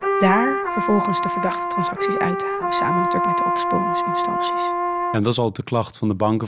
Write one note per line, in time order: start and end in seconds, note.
0.02 0.65 G4
0.65 1.95 F4
1.96 2.61 G4
2.61 5.20 F4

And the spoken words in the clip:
daar vervolgens de verdachte transacties uit te halen. Samen natuurlijk met de opsporingsinstanties. Ja, dat is altijd de klacht van de banken.